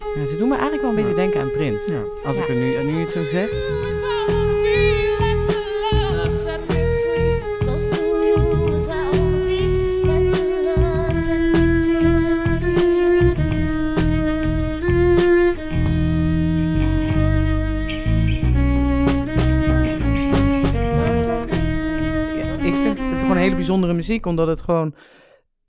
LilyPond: \new Staff \with { instrumentName = "viola" } { \time 4/4 \tempo 4 = 81 gis'2. ais'4 | gis'1~ | gis'4 ais'4 gis'2 | fis'2. e'4~ |
e'4 f'4 dis'2 | f'4 dis'2.~ | dis'4 cis'4 dis'4 cis'4 | ais4 dis'4. cis'8 c'4 | }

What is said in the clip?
Ja, ze doen me eigenlijk wel een beetje Ja. denken aan Prince. Ja. Als Ja. ik er nu, nu het zo zeg. ik vind het gewoon hele bijzondere muziek, omdat het gewoon